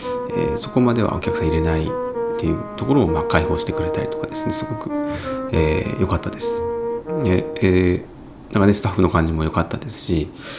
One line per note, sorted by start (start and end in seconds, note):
0.00 0.29 B3
0.29 0.59 A#3
0.60 1.22 G#3
1.22 1.84 A#3
1.84 2.13 B3
2.13 2.43 A#3
2.43 3.04 G#3
3.05 3.67 A#3
3.69 4.29 D#3
4.29 4.87 D#4
4.87 5.17 D4
5.22 5.52 C4
5.52 5.81 A#3
5.81 6.39 G#3
6.39 7.00 A#3
7.04 7.65 D#3